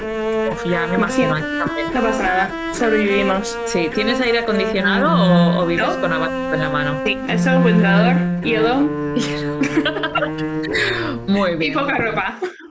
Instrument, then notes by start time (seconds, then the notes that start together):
cello
0.00 A3
0.52 A#3
1.07 C4
1.39 D4
1.67 E4
1.93 C4
2.26 F4
2.49 E4
2.78 D4
3.08 C4
3.35 A#3
3.94 C4
4.23 A#3
4.48 A3
4.77 G3
5.05 F3
5.60 C4
7.29 F3
8.45 D#3
8.73 D3
10.13 D#3
10.73 A#2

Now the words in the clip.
Uf, ya me imagino aquí también. No pasa nada, sobrevivimos. Sí, ¿tienes aire acondicionado o, vives con abanico en la mano? Sí, eso, ventilador, hielo. Muy bien. Y poca ropa.